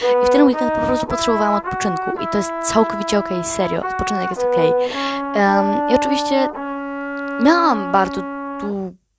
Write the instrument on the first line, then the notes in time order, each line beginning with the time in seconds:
trombone
0.01 B3
0.53 D#4
1.10 E4
1.64 F#4
2.16 E4
3.82 F#4
4.35 B3
4.92 C#4
5.44 D4
6.55 C#4